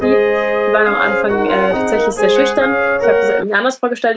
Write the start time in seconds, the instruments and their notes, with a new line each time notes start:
0.00 tuba G#3, trombone G#4, horn C5, trumpet D#5
0.84 tuba C#4, horn C#5, trumpet F5
1.08 horn C5
1.27 tuba D#4, trombone F#4, horn A#4, trumpet F#5
1.49 tuba C#4, trombone F4
1.72 tuba C4, trombone D#4, horn G#4
1.91 tuba A#3, horn A#4
2.15 tuba G#3, trombone G#4, horn C5, trumpet G#5
2.34 trumpet F#5
2.56 tuba C#4, horn C#5, trumpet F5
3.00 tuba A#3, trombone A#4, trumpet F#5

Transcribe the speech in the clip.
lieb. Die waren am Anfang äh, tatsächlich sehr schüchtern. Ich habe das mir anders vorgestellt.